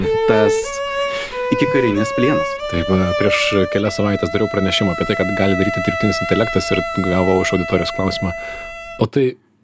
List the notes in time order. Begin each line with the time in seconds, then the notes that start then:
0.02 A4
0.63 C#5
1.31 B4
1.94 C#5
2.58 D5
3.84 E5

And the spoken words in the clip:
tas iki karinis plienas. Taip, e, prieš kelias savaitės dariau pranešimą apie tai, kad gali daryti dirbtinis intelektas ir gavau iš auditorijos klausimą. O tai,